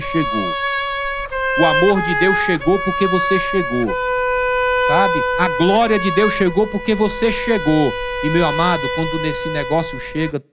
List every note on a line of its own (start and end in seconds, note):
0.00 1.28 C#5
1.30 1.94 C5
1.94 2.58 G#4
2.60 3.87 C#5
3.87 5.79 B4
5.79 6.44 C#5
6.45 10.32 B4